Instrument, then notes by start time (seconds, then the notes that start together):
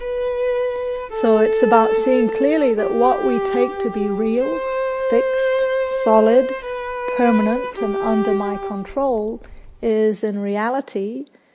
violin
0.00 B4
1.09 A4
2.75 G4
4.39 C5
6.62 B4
7.75 G4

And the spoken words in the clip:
So it's about seeing clearly that what we take to be real, fixed, solid, permanent, and under my control is in reality,